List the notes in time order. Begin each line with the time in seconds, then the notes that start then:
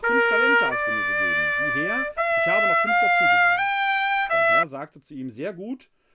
0.03 A#4
0.70 D5
2.16 E5
2.86 F5
3.57 G5
4.29 E5